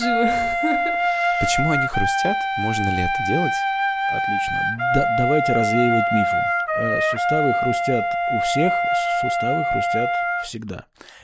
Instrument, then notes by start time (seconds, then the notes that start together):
trumpet
0.00 F5
1.92 G5
4.78 F5
6.67 D#5
7.15 F5